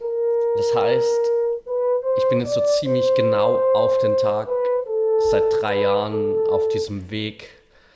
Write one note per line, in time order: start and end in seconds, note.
0.00 1.62 A#4
1.66 2.02 B4
2.02 2.43 C5
2.44 2.85 D5
2.85 4.46 C5
4.46 4.86 B4
4.86 5.66 A4
5.66 6.07 B4
6.10 6.91 A4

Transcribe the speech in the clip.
Das heißt, ich bin jetzt so ziemlich genau auf den Tag seit drei Jahren auf diesem Weg